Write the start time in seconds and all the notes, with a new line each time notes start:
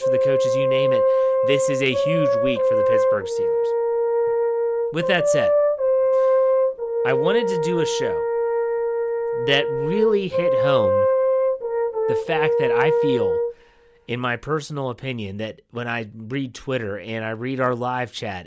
0.00 C5
1.91 C#5
2.55 C5
3.20 A#4
4.99 C5
5.17 D5
5.78 C5
6.78 A#4
10.30 C5
11.61 A#4
11.93 A4
12.26 A#4